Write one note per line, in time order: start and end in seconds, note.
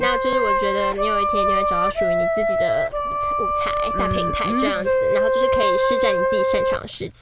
0.00 0.95 C5
0.96 1.93 D5
1.94 2.91 E5
2.91 4.84 D5
4.84 6.77 C5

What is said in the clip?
那就是我觉得你有一天一定会找到属于你自己的舞台舞台大平台这样子，然后就是可以施展你自己擅长的事情。